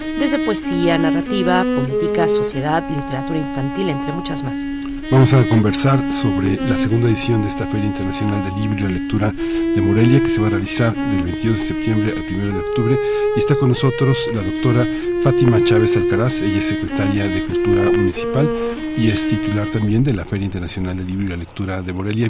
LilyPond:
\new Staff \with { instrumentName = "viola" } { \time 4/4 \tempo 4 = 96 dis'4 cis'4 b4 gis4 | cis'1 | dis'4 cis'4. c'8 cis'4~ | cis'2. e'4~ |
e'4 dis'8 cis'8 dis'2 | gis'2 ais'4 dis'4 | f'2 dis'4 cis'8 dis'8 | f'4 ais4 dis'2 | }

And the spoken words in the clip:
desde poesía, narrativa, política, social sociedad, literatura infantil, entre muchas más. Vamos a conversar sobre la segunda edición de esta Feria Internacional del Libro y la Lectura de Morelia, que se va a realizar del 22 de septiembre al 1 de octubre. Y está con nosotros la doctora Fátima Chávez Alcaraz, ella es secretaria de Cultura Municipal y es titular también de la Feria Internacional del Libro y la Lectura de Morelia.